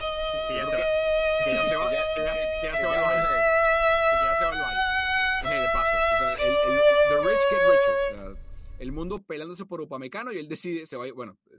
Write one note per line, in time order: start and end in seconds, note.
0.00 2.72 D#5
2.72 4.51 E5
4.51 5.42 F#5
5.44 6.35 E5
6.38 7.23 D5
7.23 8.14 C#5